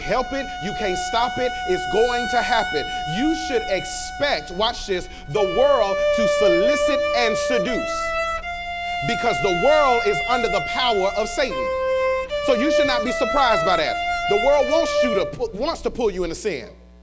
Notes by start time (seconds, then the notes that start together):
0.00 F#5
5.35 D5
7.66 E5
8.42 F5
11.49 C5
12.29 D5
13.06 E5
13.83 F5
14.58 D5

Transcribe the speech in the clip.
help it, you can't stop it, it's going to happen. You should expect, watch this, the world to solicit and seduce because the world is under the power of Satan. So you should not be surprised by that. The world wants you to wants to pull you into sin.